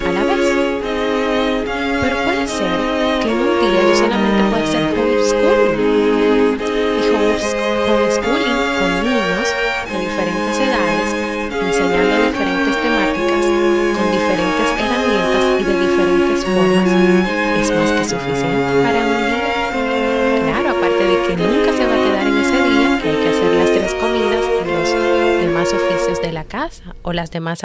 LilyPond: <<
  \new Staff \with { instrumentName = "violin" } { \time 4/4 \tempo 4 = 73 cis''4 dis''4 f''4 dis''4 | cis''4 dis''4 c''4 gis'4 | dis''2 f''4 g''4 | gis''2 f''4 g''4 |
gis''1 | ais''8 gis''4 fis''8 f''2~ | f''4 cis''4 dis''4 f''4 | dis''2 f''4 cis''4 | }
  \new Staff \with { instrumentName = "violin" } { \time 4/4 gis'1 | ais'2 gis'4 dis'4 | gis'4 c''4 cis''2 | c''2 gis'4 cis''4~ |
cis''4 c''8 cis''8 dis''4 cis''4~ | cis''4 c''4 gis'4. ais'8 | c''4 ais'4 gis'8 fis'8 f'4 | a'4 ais'4 c''4 ais'4 | }
  \new Staff \with { instrumentName = "viola" } { \time 4/4 f'4 dis'4 cis'4 dis'4 | f'4 dis'2 c'4 | dis'4 gis'2 ais'4 | dis'2 cis'8 dis'8 cis'8 dis'8 |
f'4 dis'4 gis'8 fis'8 f'4 | fis'8 f'8 dis'4 cis'2 | c'4 f'4 dis'4 cis'4 | dis'8 f'8 fis'4 f'2 | }
  \new Staff \with { instrumentName = "cello" } { \time 4/4 cis'4 c'4 cis'4 c'4 | ais8 gis8 g8 dis8 gis2 | c'4 gis4 cis'4 ais4 | gis2 cis'8 c'8 ais4 |
gis4. ais8 c'4 cis'4 | fis4 gis4 cis4 cis'4 | a4 ais4 c'4 cis'4 | c'4 ais4 a4 ais4 | }
>>